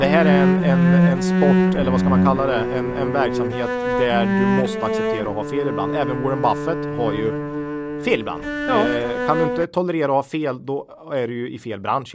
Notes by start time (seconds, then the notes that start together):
0.01 F#3
0.59 F3
1.16 F#3
1.77 F#2
2.35 B2
3.51 B3
4.10 G3
4.65 A3
5.26 D3
8.43 D4
9.01 B3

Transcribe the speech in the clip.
Det här är en, en, en sport, eller vad ska man kalla det? En, en verksamhet där du måste acceptera att ha fel ibland. Även Warren Buffett har ju fel ibland. Ja. Eh, kan du inte tolerera att ha fel, då är du ju i fel bransch